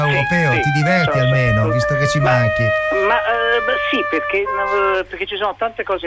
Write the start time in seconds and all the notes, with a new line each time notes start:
0.00 G#5
0.55 G5
0.81 F5
1.10 D#5
1.68 D5
2.19 D#5
3.29 D5
4.45 C5